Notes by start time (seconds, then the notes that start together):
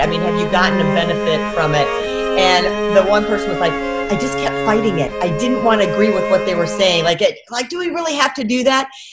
0.00 G#3 G#4 C5 D#5
0.49 G3
1.03 G#3
1.52 A#3 C#5
2.02 C4 D#5
2.56 G#3
3.06 C#4 F5
3.55 C#5
3.80 C5
4.08 C#3 C#5
5.07 G#3 C5 D#5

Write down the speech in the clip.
I mean, have you gotten a benefit from it?" And the one person was like, "I just kept fighting it. I didn't want to agree with what they were saying. Like, it, like, do we really have to do that?"